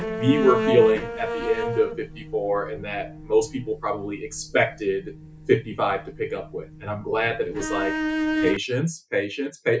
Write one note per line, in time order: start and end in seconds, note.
0.00 0.95 A3
0.98 1.92 A#3
1.92 7.59 D#3
7.59 8.55 D#4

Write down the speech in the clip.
we were feeling at the end of 54 and that most people probably expected 55 to pick up with. And I'm glad that it was like, patience, patience, pay.